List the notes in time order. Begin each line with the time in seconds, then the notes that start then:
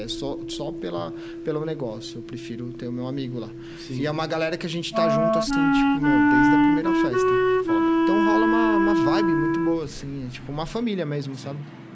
0.00 E4
4.91 A3
5.46 C#4
6.00 D4
6.81 E4
7.10 F#4
7.64 E4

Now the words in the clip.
É só, só pela, pelo negócio. Eu prefiro ter o meu amigo lá. Sim. E é uma galera que a gente tá junto, assim, tipo, meu, desde a primeira festa. Foda. Então rola uma, uma vibe muito boa, assim. É tipo uma família mesmo, sabe?